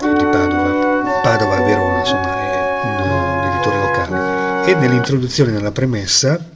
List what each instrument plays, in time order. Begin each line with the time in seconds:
0.00 tuba D4, trombone F#4, horn A4, trumpet F#5
0.54 horn B4
1.03 tuba C#4, horn C#5, trumpet A5
1.56 tuba B3
2.05 tuba C#4, trumpet G#5
3.06 tuba C#3, trombone F4
3.57 horn B4
4.08 tuba F#3, trombone C#4, horn A#4, trumpet F#5